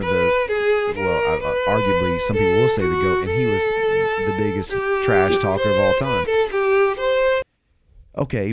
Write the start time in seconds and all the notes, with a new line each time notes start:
0.01 B4
0.48 G#4
0.95 A#4
1.40 B4
2.32 A4
2.80 F#4
3.25 A4
4.69 G4
5.56 C5
6.03 B4
6.26 A4
6.51 G4
6.97 C5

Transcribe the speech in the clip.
of the well, I, I- arguably some people will say the goat, and he was the biggest trash talker of all time. Okay,